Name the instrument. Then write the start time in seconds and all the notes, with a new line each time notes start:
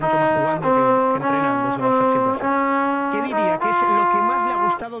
trombone
0.01 D#4
0.62 C4
1.20 C#4
1.79 C4
2.40 C#4
3.31 D#4
3.60 F4